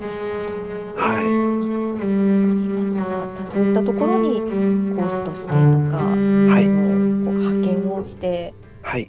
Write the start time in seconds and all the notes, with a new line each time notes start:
0.00 G#3
1.01 A3
2.00 G3
2.98 F#3
3.53 G3
4.00 A3
4.50 G3
4.99 F#3
5.50 D3
5.97 G3